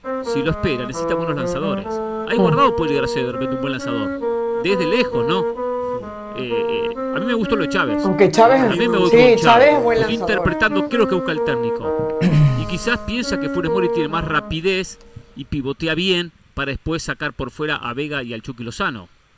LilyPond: \new Staff \with { instrumentName = "bassoon" } { \time 4/4 \tempo 4 = 132 c'8 ais8 gis4 e4 f8 g8 | a4 ais2~ ais16 c'8.~ | c'16 cis'4 ais4 b4 ais8.~ | ais16 b4 gis4 ais4 c'8.~ |
c'16 cis'4 d'4 dis'4 ais8.~ | ais4 dis2 dis'8 d'8 | c'4 ais4 dis4 gis4~ | gis4 cis'4 ais4 gis4 | }